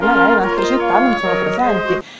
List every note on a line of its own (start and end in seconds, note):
0.00 1.01 A#3
0.00 0.40 C#4
0.00 0.41 F4
0.00 0.40 A#4
0.40 1.22 F4
0.40 0.56 A#4
0.40 0.60 C#5
0.56 0.77 C5
0.56 0.80 D#5
0.78 1.59 C#5
0.78 1.20 F5
1.01 1.21 G#3
1.21 1.61 F#3
1.21 1.62 A#4
1.21 2.01 D#5
1.61 2.01 G#3
1.61 1.82 G#4
1.61 2.01 C5
1.83 2.01 F#4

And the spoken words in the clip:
magari in altre città non sono presenti,